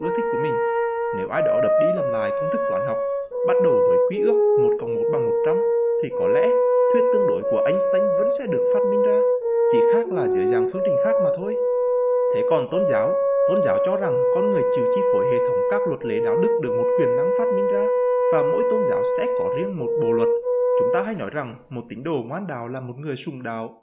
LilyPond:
\new Staff \with { instrumentName = "horn" } { \time 4/4 \tempo 4 = 91 ais'2 dis''4 cis''4~ | cis''4 b'4~ b'16 gis'4 ais'8.~ | ais'4~ ais'16 b'2 cis''8.~ | cis''8. b'4. ais'4 fis'8.~ |
fis'16 cis''4 b'2 cis''8.~ | cis''4~ cis''16 b'2~ b'8.~ | b'16 ais'4 b'2~ b'8.~ | b'2 ais'4 b'4 | }